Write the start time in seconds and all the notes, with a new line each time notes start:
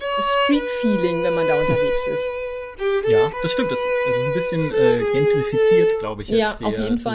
0.00 C#5
0.53 B4
2.79 G4
3.03 A4
3.32 B4
4.70 A4
4.98 G#4
5.51 A4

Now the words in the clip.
Street-Feeling, wenn man da unterwegs ist. Ja, das stimmt. Es, es ist ein bisschen äh, gentrifiziert, glaube ich, jetzt ja, der, auf jeden so